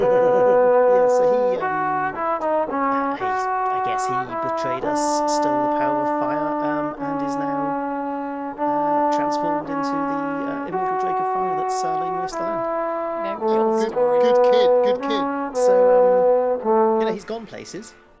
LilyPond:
\new Staff \with { instrumentName = "trombone" } { \time 4/4 \tempo 4 = 112 b2. fis'4 | e'8 dis'8 cis'4 fis'2 | e'4 d'2.~ | d'4 cis'2. |
d'2 cis'2 | fis'2. e'4~ | e'4 a4 b2 | cis'4 b2 a4 | }